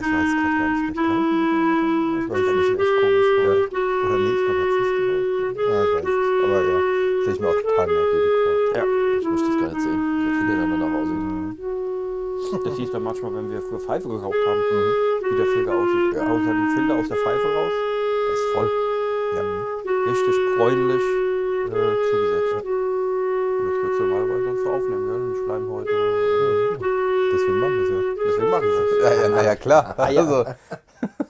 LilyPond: \new Staff \with { instrumentName = "clarinet" } { \time 4/4 \tempo 4 = 65 dis'4 e'4. fis'8 g'4 | fis'2 gis'8 fis'4. | gis'16 a'16 gis'4 fis'8 e'8 dis'4.~ | dis'8 fis'2. gis'8~ |
gis'8 fis'8 f'8 dis'4 gis'4.~ | gis'4. fis'2 gis'8~ | gis'8 fis'2.~ fis'8 | gis'4 fis'4. gis'16 a'16 gis'4 | }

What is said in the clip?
ich weiß es gerade gar nicht mehr. Ich glaube sogar, er hat eine. Ja, Ich weiß es nicht. mir echt komisch vor. Ja. Oder nee, ich glaube, er hat es nicht geraucht. Oder? Ah, ich weiß es nicht. Aber ja, stelle ich mir auch total merkwürdig vor. Ja. Ich möchte das gar nicht sehen, wie der Filter dann danach aussieht. Das siehst du manchmal, wenn wir früher Pfeife geraucht haben, wie der Filter aussieht. Ja. Außer den Filter aus der Pfeife raus, der ist voll. Ja. Richtig bräunlich äh, zugesetzt. Ja. Und das würdest du normalerweise sonst so aufnehmen, gell? Eine Schleimhäute. Und Ja. Deswegen machen wir es ja. Deswegen machen wir es. Ja, ja, naja, klar. Also,